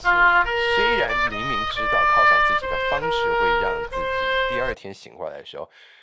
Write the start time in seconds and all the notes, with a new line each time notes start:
0.04 F4
0.44 A#4
1.08 D5
1.30 D#5
1.75 D5
2.61 C5
3.01 A#4
3.91 C5